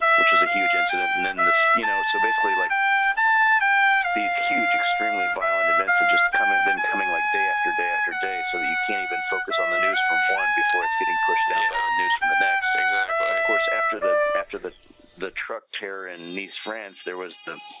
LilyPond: \new Staff \with { instrumentName = "trumpet" } { \time 4/4 \tempo 4 = 133 e''4 f''4 g''4 e''4 | a''2 g''4 a''4 | g''4 f''2. | e''4 f''4 g''4 gis''4~ |
gis''2 fis''2~ | fis''4 e''4 fis''4 gis''4 | a''2 ais''4 g''4 | fis''4 e''2 d''4 | }